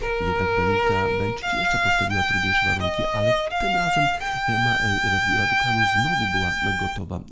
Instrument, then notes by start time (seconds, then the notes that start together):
violin
0.01 A#4
1.41 F5
2.09 G5
2.80 D#5
3.50 F5
4.20 G5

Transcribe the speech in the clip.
jednak Belinda Bencic jeszcze postawiła trudniejsze warunki, ale tym razem Emma Raducanu znowu była gotowa.